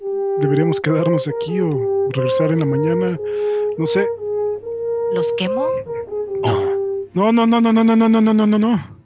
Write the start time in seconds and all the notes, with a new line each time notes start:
0.00 G4
0.85 C5
1.27 A#4
1.48 G#4
1.71 G4
2.12 C5
2.52 A#4
3.15 G#4
3.76 A#4
4.17 G#4
4.62 A#4
5.43 C5
5.86 A#4
6.07 G#4
6.26 G4